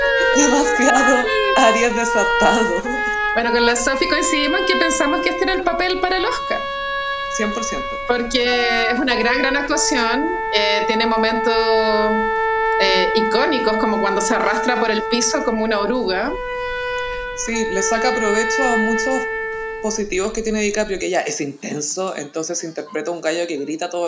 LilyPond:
\new Staff \with { instrumentName = "oboe" } { \time 4/4 \tempo 4 = 96 ais'4 gis'4 c''4 ais'4~ | ais'8 gis'4 ais'8 c''2~ | c''4 cis''2.~ | cis''4. fis'4 b'4 a'8~ |
a'1~ | a'1~ | a'2 b'2 | a'1 | }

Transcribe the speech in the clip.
Demasiado Aries desatado. Bueno, con la Sophie coincidimos en que pensamos que este era el papel para el Oscar. 100%. Porque es una gran, gran actuación. eh, tiene momentos eh, icónicos, como cuando se arrastra por el piso como una oruga. Sí, le saca provecho a muchos positivos que tiene DiCaprio, que ya es intenso, entonces interpreta un gallo que grita todo